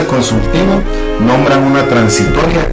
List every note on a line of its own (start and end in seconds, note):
0.00 0.80 A#3
0.00 0.82 C#4
0.00 0.42 F#4
0.00 0.85 C#5
0.42 0.82 F4
0.82 1.62 C4
0.82 1.62 D#4
0.82 1.22 G#4
0.82 1.62 D#5
1.25 1.65 F#4
1.62 2.43 C#4
1.62 2.43 F4
1.62 2.43 G#4
1.62 2.42 F5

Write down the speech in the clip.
el consultivo, nombran una transitoria